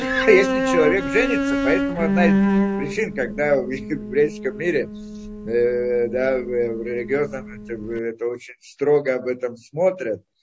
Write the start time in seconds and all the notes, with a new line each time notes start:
0.00 C4
0.97 C#4
1.98 G3
2.92 G#3